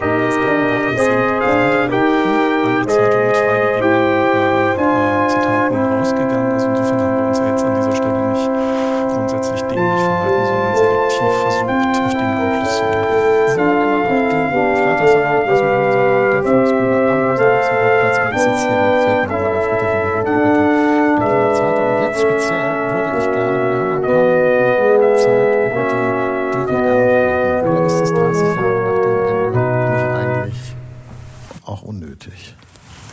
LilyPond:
<<
  \new Staff \with { instrumentName = "trumpet" } { \time 4/4 \tempo 4 = 63 dis''4. f''8 g''4 dis''4 | g''4 gis''4 g''2~ | g''2~ g''16 a''4.~ a''16~ | a''16 g''2 f''4.~ f''16~ |
f''4~ f''16 e''4 f''4 g''8.~ | g''16 e''4 fis''4 e''4.~ e''16~ | e''4~ e''16 dis''4 e''4.~ e''16 | dis''4 cis''2 b'4 | }
  \new Staff \with { instrumentName = "horn" } { \time 4/4 ais'4 c''4 ais'4 c''4~ | c''1~ | c''1~ | c''4 ais'16 a'2 g'8 a'16~ |
a'16 b'4 c''2 b'8.~ | b'16 a'2 b'4 a'8.~ | a'16 fis'4.~ fis'16 gis'4 fis'4~ | fis'4 gis'4 fis'2 | }
  \new Staff \with { instrumentName = "trombone" } { \time 4/4 g'4 gis'4 g'4 gis'4 | g'4 f'4 e'2~ | e'2~ e'16 f'4.~ f'16~ | f'8. e'4. f'8 e'8 d'8.~ |
d'16 g'2 a'4 d'8.~ | d'16 e'4 d'2 cis'8.~ | cis'4~ cis'16 b4.~ b16 cis'4 | b4. ais16 gis16 ais4 dis'4 | }
  \new Staff \with { instrumentName = "tuba" } { \time 4/4 dis'8 d'8 c'8 d'8 dis'4 gis4 | e'4 d'4 c'2~ | c'2~ c'16 f8 g8 a8 ais16~ | ais16 c'4 cis'8 a8 d'8 c'8 b8 a16~ |
a16 g4 c'4 a4 b8.~ | b16 cis'4 d'4 gis4 a8.~ | a16 ais4 b8. gis4 ais4 | b4 e4 fis4 b,4 | }
>>